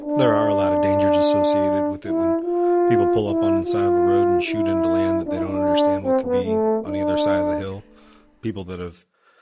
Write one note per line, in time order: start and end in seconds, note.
0.00 2.01 D4
2.04 2.42 E4
2.42 3.23 F4
3.24 3.64 E4
3.64 4.44 F4
4.45 5.25 E4
5.26 5.35 D4
5.35 5.45 E4
5.47 6.02 D4
6.02 6.22 C4
6.24 6.43 B3
6.43 6.83 A3
6.86 7.66 D4